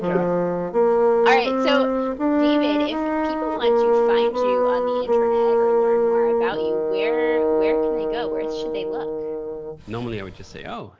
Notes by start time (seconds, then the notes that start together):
0.00 F3
0.72 A#3
1.43 C4
2.18 D4
2.89 D#4
3.60 A#3
4.31 B3
5.06 A#3
6.50 D#3